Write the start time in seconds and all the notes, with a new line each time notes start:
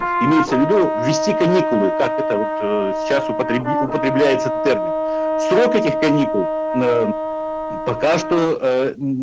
0.00 F4
0.50 D#4
3.64 D4
3.89 D#4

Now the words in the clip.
имеется в виду ввести каникулы, как это вот э, сейчас употребляется термин. Срок этих каникул пока что